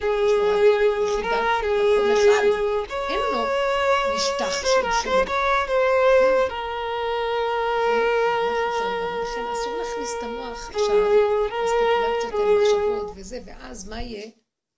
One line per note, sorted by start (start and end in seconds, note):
0.00 1.22 G#4
1.22 1.62 A#4
1.62 2.85 G#4
2.89 4.63 C#5
4.63 4.82 C5
4.82 5.03 A#4
5.05 5.26 C5
5.27 5.67 C#5
5.67 6.49 C5
6.49 10.70 A#4
10.73 11.50 G#4
11.50 12.30 A#4
12.30 13.12 G#4